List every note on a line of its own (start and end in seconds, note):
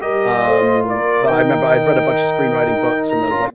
0.00 0.44 G3
0.00 0.41 G4
0.00 0.44 A#4
0.00 0.85 D#5
0.41 0.87 A3
0.41 1.26 F4
0.41 0.84 C5
0.84 1.27 A#3
0.84 3.48 A#4
0.84 1.27 D5
1.27 2.65 D#3
1.27 3.30 D#4
1.27 3.06 G5
2.68 3.29 D#4
3.08 3.50 A#5
3.29 3.50 C#4
3.29 3.50 F4